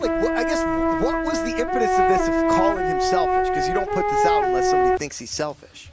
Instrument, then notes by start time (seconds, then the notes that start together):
flute
0.02 E4
1.67 F#4
2.19 E4
2.74 F#4
3.86 G#4
4.41 F#4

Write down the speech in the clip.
Like, what, I guess wh- what was the impetus of this of calling him selfish? Because you don't put this out unless somebody thinks he's selfish.